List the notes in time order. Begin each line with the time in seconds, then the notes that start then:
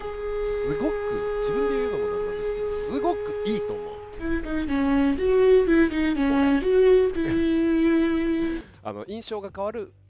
0.00 G#4
4.19 E4
4.44 D#4
4.68 C#4
5.18 F#4
5.67 E4
5.90 D#4
6.15 C#4
6.61 F#4
7.15 E4